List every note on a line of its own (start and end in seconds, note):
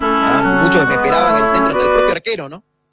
0.00 0.21 A3
0.00 0.85 C#4
0.00 0.42 E4
0.00 0.87 A4
0.21 0.42 G#3
0.43 0.85 F#3
0.43 1.07 F#4
0.85 1.26 G#3
0.85 1.26 B3
0.85 1.30 B4
1.08 1.72 E4
1.26 1.68 A3
1.26 1.47 A3
1.26 1.71 C#5
1.51 1.70 C#4
1.70 2.14 B3
1.70 2.13 F#4
1.70 2.14 B4
1.70 2.14 D5